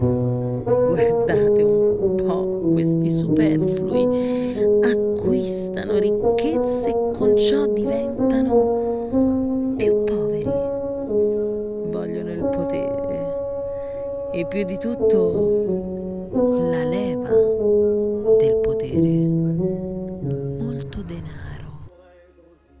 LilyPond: \new Staff \with { instrumentName = "tuba" } { \time 4/4 \tempo 4 = 92 b,4 b8 ais8 gis4 fis4 | e4 dis8 fis8 b4 gis4 | fis4 gis8 ais8 b8 ais8 gis4 | cis'8 c'8 ais4 c'4 gis4 |
cis'4 gis2 cis'4~ | cis'2. a8 gis8 | fis4 b4. a8 gis4 | a4 e4 fis4 cis4 | }